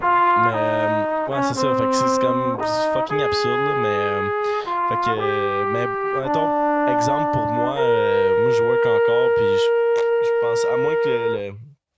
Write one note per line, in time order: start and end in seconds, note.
0.01 0.53 F4
0.53 1.30 D#4
1.31 1.55 C#4
1.55 2.58 C4
2.60 3.09 D#4
3.09 4.65 G#4
4.65 5.16 F4
5.19 6.23 G4
6.23 7.76 D4
7.76 11.38 A#4